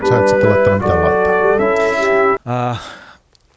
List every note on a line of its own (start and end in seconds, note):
0.00 0.80 G3
0.00 0.39 D4
0.00 0.80 B4
0.42 0.80 E4
0.80 1.41 F#3
0.80 1.59 F#4
0.80 1.97 A4
0.80 1.58 D5
1.41 1.58 G3
1.58 2.37 C#4
1.58 2.37 E4
1.58 2.37 E5
1.97 2.37 G4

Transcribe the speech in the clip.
Sä et sitten laittanut mitään laitaa. Äh,